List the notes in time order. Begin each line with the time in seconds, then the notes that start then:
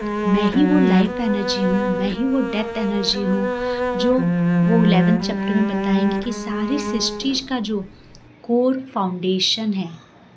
0.00 G#3
0.55 F#3
1.05 B3
2.13 A#3
3.14 B3
4.17 F3
5.20 G3
6.24 G#3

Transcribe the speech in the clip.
मैं ही वो लाइफ एनर्जी हूँ, मैं ही वो डेथ एनर्जी हूँ, जो वो इलेवेंथ चैप्टर में बताएँगे कि सारी सृष्टि का जो कोर फाउंडेशन है।